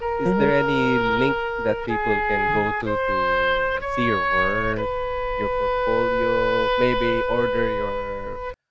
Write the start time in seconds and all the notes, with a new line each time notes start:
0.00 A#4
1.88 G#4
2.85 C5
3.81 C#5
4.76 B4